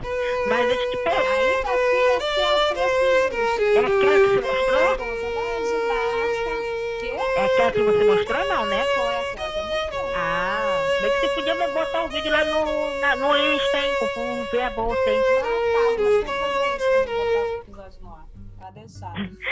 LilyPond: \new Staff \with { instrumentName = "violin" } { \time 4/4 \tempo 4 = 109 b'2 c''4 b'4 | d''4 c''4 ais'8 gis'8 g'4 | c''4 ais'2.~ | ais'4 c''4 gis'4 cis''4~ |
cis''4 dis''4 cis''2~ | cis''2 dis''4 cis''4~ | cis''2. c''4 | ais'4 gis'8 cis''4 c''8 ais'4 | }